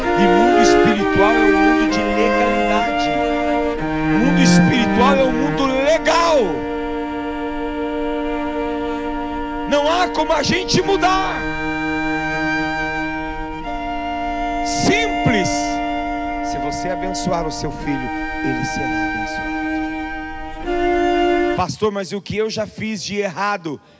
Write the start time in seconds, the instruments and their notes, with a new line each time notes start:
0.00 cello D4, viola F4, violin A#4 F5
0.50 violin G#4
0.96 viola D#4, cello D#4, violin G4 G5
1.88 cello G#3, violin C5 F5
2.84 cello A#3, viola D4, violin A#4
3.76 cello D#3, viola D#4, violin G5
4.22 cello F3
4.76 cello G3
5.17 cello D#3
5.64 cello A#3, viola D4, violin F5
10.79 cello D#3, viola D#4, violin G5
13.61 cello A#3, viola D4, violin F5
17.80 cello D#4, viola D#4, violin G5
20.65 cello D4, viola F4, violin F5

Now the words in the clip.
E mundo espiritual é um mundo de legalidade. Mundo espiritual é um mundo legal. Não há como a gente mudar. Simples. Se você abençoar o seu filho, ele será abençoado. Pastor, mas o que eu já fiz de errado?